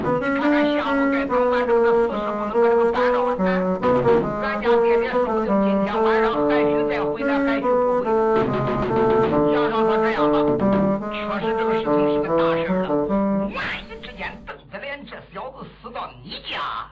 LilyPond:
\new Staff \with { instrumentName = "bassoon" } { \time 4/4 \tempo 4 = 142 b8 cis'8 d'4 cis'4 b4 | ais4 gis4 ais4 b4 | fis4 b8 ais8 gis4 ais4 | b8 a8 g4 a4 d4~ |
d4 cis'4 b4 a4 | gis4 a4 d4 a4 | d4 g4 gis4 a4 | d4 e4 fis8 d8 g4 | }